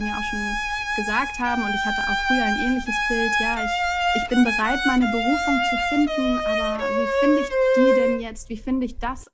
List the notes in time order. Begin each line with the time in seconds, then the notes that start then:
0.00 G#5
1.44 G5
2.85 G#5
3.56 F5
4.31 F#5
4.45 G#5
4.64 F#5
5.01 F5
6.06 D#5
6.78 C#5
7.50 C5